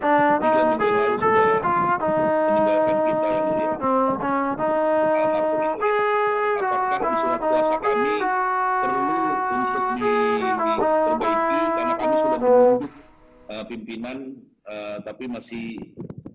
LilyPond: \new Staff \with { instrumentName = "trombone" } { \time 4/4 \tempo 4 = 150 d'4 dis'4 gis'4 a'4 | f'4 dis'2.~ | dis'4. c'4 cis'4 dis'8~ | dis'2~ dis'8 gis'4.~ |
gis'8 fis'4 e'4 dis'4 gis'8~ | gis'8 fis'2.~ fis'8~ | fis'4 gis'4 fis'8 e'8 dis'4 | e'2 dis'4 b4 | }